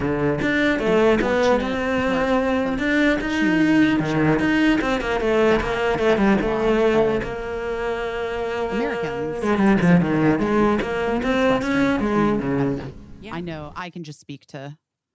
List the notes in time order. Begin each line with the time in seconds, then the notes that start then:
0.00 D3
0.41 D4
0.79 A3
1.21 B3
1.60 C4
2.78 D4
3.20 D#4
3.99 D#3
4.39 D#4
4.81 C4
5.01 A#3
5.20 A3
5.60 A#3
5.98 A3
6.17 G3
6.41 A3
7.23 A#3
9.41 G#3
9.57 G3
9.81 F3
10.01 D#3
10.39 G#3
10.81 A#3
11.22 C4
11.62 C#4
12.00 G#3
12.39 C#3